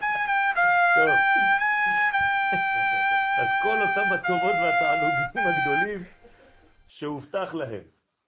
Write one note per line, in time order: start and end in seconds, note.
0.00 0.27 G#5
0.27 0.54 G5
0.55 1.07 F5
1.07 1.59 G5
1.59 2.12 G#5
2.12 4.23 G5
4.23 5.30 F5
5.35 5.89 G5